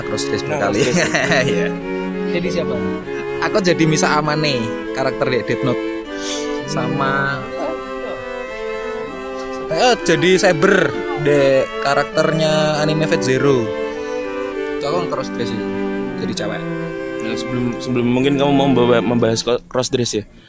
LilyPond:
<<
  \new Staff \with { instrumentName = "violin" } { \time 4/4 \tempo 4 = 99 gis'4 fis'4 gis'4 ais'8 gis'8 | fis'4 gis'4 a'4 b'4 | c''2 d''2 | e''1 |
g''2 f''4 e''4 | d''4 b'4 c''4 b'4 | a'4 g'2 c''4~ | c''2 a'2 | }
  \new Staff \with { instrumentName = "violin" } { \time 4/4 f'4 dis'4 cis'2~ | cis'8 dis'8 f'4 fis'4 e'4~ | e'4 a'4 g'8 a'8 b'4 | c''1 |
b'4 a'4. b'8 cis''4 | d''4 d'4 a'4. g'8~ | g'8 fis'8 d'2 g'4~ | g'2 f'2 | }
  \new Staff \with { instrumentName = "viola" } { \time 4/4 cis'4 ais4 gis4 fis8 gis8 | a4 cis'2 b4 | a4 e'4 d'4 g'4~ | g'2 a'4 g'4~ |
g'8 f'8 e'4 f'4 a'4~ | a'4 g'8 fis'8 e'8 d'4.~ | d'8 c'8 b2 e'4~ | e'2 c'2 | }
  \new Staff \with { instrumentName = "cello" } { \time 4/4 cis4 dis4 f4 fis4 | fis,4 cis4 fis4 gis4 | a2 b4 g4 | c'4. b8 a8 b8 c'4 |
e'8 d'8 cis'4 d'4 a4 | fis4 g4 a4 b8 c'8 | d'8 d8 g4. fis8 e4 | c2 f2 | }
>>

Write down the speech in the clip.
cross dress dua kali cross Iya. jadi siapa? Aku jadi Misa Amane karakter di Death Note. Sama saya jadi cyber de karakternya anime Fate Zero. Itu aku cross dress itu jadi cewek. Nah, sebelum sebelum mungkin kamu mau membahas cross dress ya.